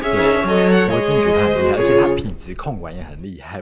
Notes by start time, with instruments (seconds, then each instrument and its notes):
0.00 cello C#4, viola G#4, violin C#5 E5
0.43 cello F#3, viola A4, violin D#5
0.72 violin F#5
0.89 cello G#3, viola G#4, violin D#5
1.34 violin C5
1.55 viola F#4
1.75 cello C#3, viola F4, violin G#4 C#5